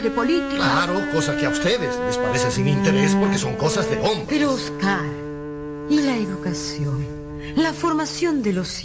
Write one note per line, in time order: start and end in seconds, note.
0.00 0.84 C#4
0.84 1.68 D4
1.69 2.53 B3
2.54 3.39 G3
3.40 4.23 A3
4.23 8.67 D3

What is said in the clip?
de política? Claro, cosas que a ustedes les parece sin interés porque son cosas de hombres. Pero Oscar, ¿y la educación? La formación de los